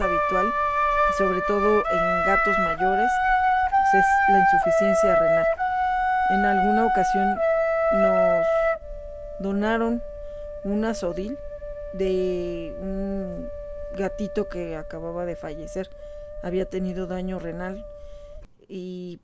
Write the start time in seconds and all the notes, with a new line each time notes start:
0.00 D5
1.83 E5
2.77 F#5
3.71 G5
4.62 E5
5.56 F#5
7.36 E5
8.74 D5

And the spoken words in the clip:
habitual y sobre todo en gatos mayores, pues, es la insuficiencia renal. En alguna ocasión nos donaron una sodil de un gatito que acababa de fallecer. Había tenido daño renal y